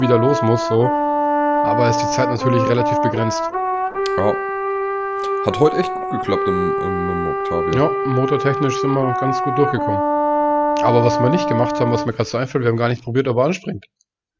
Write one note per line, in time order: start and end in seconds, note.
0.00 0.78 E4
0.81 2.37 D4
2.39 2.75 C4
2.75 3.14 D4
3.15 3.52 E4
3.52 3.91 F#4
3.94 5.49 G4
5.49 6.26 F#4
6.26 8.99 G4
9.00 9.75 F#4
9.75 12.09 D4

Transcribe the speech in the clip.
wieder los muss, so. Aber ist die Zeit natürlich relativ begrenzt. Ja. Hat heute echt gut geklappt im, im, im Octavia. Ja, motortechnisch sind wir ganz gut durchgekommen. Aber was wir nicht gemacht haben, was mir gerade so einfällt, wir haben gar nicht probiert, ob er anspringt.